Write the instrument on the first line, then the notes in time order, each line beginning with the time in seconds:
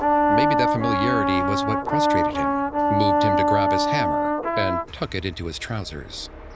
trombone
0.00 D4
0.78 C#4
1.90 D4
2.32 C#4
2.72 D4
4.44 E4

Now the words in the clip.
Maybe that familiarity was what frustrated him moved him to grab his hammer and tuck it into his trousers.